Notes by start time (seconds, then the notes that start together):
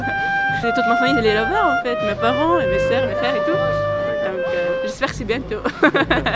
0.00 G5
0.61 F5
1.24 G5
1.52 F5
1.84 D#5
2.16 D5
2.48 C5
3.10 D5
4.33 C5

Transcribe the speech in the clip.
J'ai toute ma famille, elle est là-bas en fait, mes parents, et mes sœurs, mes frères et tout. Donc euh, j'espère que c'est bientôt.